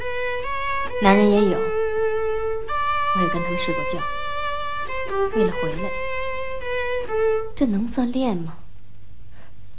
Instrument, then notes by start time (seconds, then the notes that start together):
viola
0.00 B4
0.44 C#5
0.89 B4
1.35 A4
2.68 D5
3.34 C5
3.98 D5
4.88 C5
5.09 G4
5.32 A4
5.52 B4
5.77 C5
6.61 B4
7.07 A4